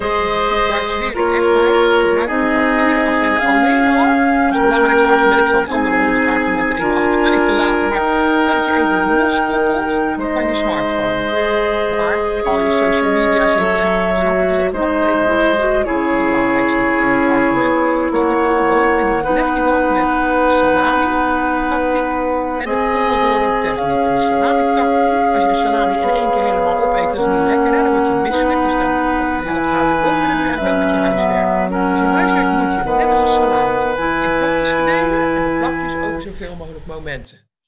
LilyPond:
<<
  \new Staff \with { instrumentName = "flute" } { \time 4/4 \tempo 4 = 53 dis''4 cis''4 dis''4 f''4 | g''4 gis''2 g''4~ | g''4 dis''2 e''8 dis''8 | e''4 dis''4 cis''2 |
fis''1 | gis''4 f''2. | fis''2 gis''4 e''4 | fis''2 gis''2 | }
  \new Staff \with { instrumentName = "oboe" } { \time 4/4 c''4 ais'4 gis'2 | ais'4 gis'4 ais'2~ | ais'4 c''2 cis''4~ | cis''4 c''4 gis'2 |
cis''4 b'2. | dis''4 cis''2.~ | cis''4 b'2. | ais'4 b'2. | }
  \new Staff \with { instrumentName = "clarinet" } { \time 4/4 gis'4 f'4 dis'4 cis'4~ | cis'4 dis'4 f'4 dis'4~ | dis'2 gis'2 | a'8 fis'8 dis'8 e'16 fis'16 e'2~ |
e'4 dis'2. | gis'1 | cis'4 dis'4 e'8 dis'8 cis'8 b8 | cis'4 b4 e'2 | }
  \new Staff \with { instrumentName = "bassoon" } { \time 4/4 gis4 ais4 c'4 cis'4 | ais4 c'4 d'4 dis'4 | dis4 gis2 cis'4 | fis4 gis4 cis4 cis'8 b8 |
ais4 b2. | c'4 cis'2 b4 | ais4 b4 e4 fis4~ | fis4 dis4 e2 | }
>>